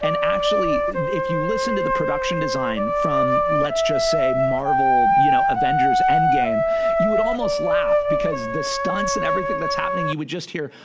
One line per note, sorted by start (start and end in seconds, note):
0.00 0.92 D5
0.93 2.75 C5
2.75 3.68 D5
3.68 4.61 E5
4.63 5.54 G5
5.54 6.44 F#5
6.44 7.36 E5
7.39 8.31 D5
8.31 10.13 C#5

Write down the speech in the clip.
And actually, if you listen to the production design from, let's just say, Marvel, you know, Avengers Endgame, you would almost laugh because the stunts and everything that's happening, you would just hear